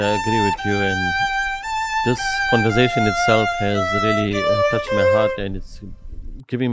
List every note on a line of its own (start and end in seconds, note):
0.00 0.54 A5
0.57 1.62 G5
1.62 2.16 A5
2.17 2.69 G5
2.69 3.74 F5
3.74 4.27 E5
4.32 4.86 D5
4.87 5.40 C5